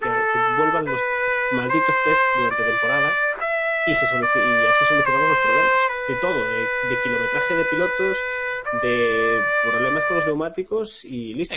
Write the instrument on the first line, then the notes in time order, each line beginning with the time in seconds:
trumpet
0.01 A4
0.86 B4
1.69 C5
2.50 D5
3.40 E5
4.21 D5
5.05 C5
5.88 B4
8.65 D5